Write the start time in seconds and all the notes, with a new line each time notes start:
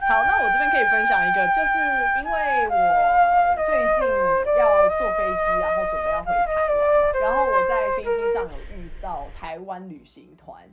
0.00 G5
2.24 G#5
2.68 F5
3.56 D#5
4.00 C5
4.45 D5
4.88 D#5
6.25 F5
6.46 D#5
6.68 D5
7.13 C5
8.04 A#4